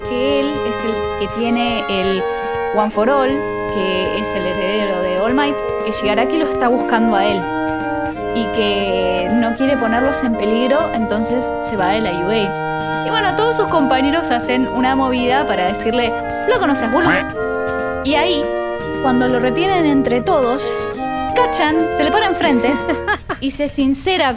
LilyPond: <<
  \new Staff \with { instrumentName = "flute" } { \time 4/4 \tempo 4 = 83 dis''2 f''4 g''4 | gis''2.~ gis''16 dis''8.~ | dis''4~ dis''16 f''4 g''4 f''8.~ | f''4~ f''16 dis''4 f''4.~ f''16~ |
f''16 g''2.~ g''8. | ais''4 f''2 dis''4~ | dis''4 d''4 dis''2~ | dis''4 g''4 f''4 cis''4 | }
  \new Staff \with { instrumentName = "oboe" } { \time 4/4 c''2 cis''2 | c''1~ | c''4~ c''16 ais'2 c''8.~ | c''16 ais'8 gis'8 g'4 c''4 ais'8.~ |
ais'1~ | ais'4 c''4 ais'8 gis'8 g'4 | f'4 ais'2. | c''8 cis''8 dis''8 cis''8 c''4 ais'4 | }
  \new Staff \with { instrumentName = "horn" } { \time 4/4 gis'2. ais'4 | dis'2.~ dis'16 gis'8.~ | gis'16 g'4 f'4 dis'8 d'8 dis'8.~ | dis'16 d'4 dis'2 d'8.~ |
d'16 dis'2.~ dis'8.~ | dis'2 d'4 dis'4 | c'4 f'4 g'2 | gis'4 dis'4 f'2 | }
  \new Staff \with { instrumentName = "tuba" } { \time 4/4 gis2 cis'4 ais4 | gis2.~ gis8. ais16~ | ais16 c'4 d'4 dis'4 gis8.~ | gis16 ais4 c'8 ais8 gis4 ais8.~ |
ais16 dis2~ dis8. dis'4 | g4 gis4 ais4 c'4 | a4 ais4 dis2 | gis8 ais8 c'8 ais8 a4 ais4 | }
>>